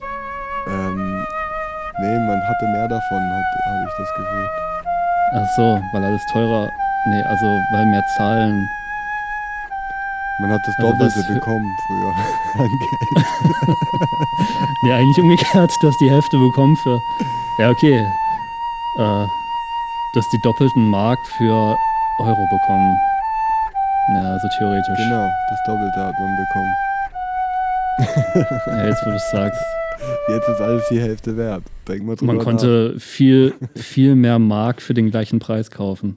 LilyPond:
\new Staff \with { instrumentName = "flute" } { \time 4/4 \tempo 4 = 62 cis''4 dis''4 f''4 fis''4 | dis''4 f''8 fis''8 gis''4 g''4~ | g''8. gis''4~ gis''16 g''2 | a''4 ais''2.~ |
ais''2~ ais''8 a''8 ais''4~ | ais''2 a''4 g''4 | a''8 g''8 fis''2 g''4 | fis''4 e''2 d''4 | }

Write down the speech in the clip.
Ähm, nee, man hatte mehr davon, habe ich das Gefühl. Ach so, weil alles teurer. Nee, also weil mehr Zahlen. Man hat das Also Doppelte bekommen früher an Geld. Nee, eigentlich umgekehrt, du hast die Hälfte bekommen für. Ja, okay. Äh, du hast die doppelten Mark für Euro bekommen. Ja, also theoretisch. Genau, das Doppelte hat man bekommen. Ja, jetzt, wo du es sagst. Jetzt ist alles die Hälfte wert. Denk mal drüber Man konnte viel, viel mehr Mark für den gleichen Preis kaufen.